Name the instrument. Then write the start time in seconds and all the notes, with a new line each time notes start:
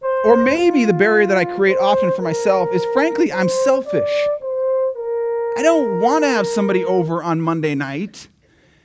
horn
0.01 C5
0.56 F4
1.67 C5
2.18 A#4
3.30 C5
3.85 D5
4.40 C5
4.95 A#4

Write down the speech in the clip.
Or maybe the barrier that I create often for myself is frankly, I'm selfish. I don't want to have somebody over on Monday night